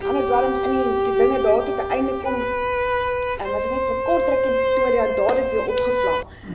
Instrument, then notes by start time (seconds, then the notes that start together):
violin
0.01 G4
2.24 B4
3.44 C5
5.68 B4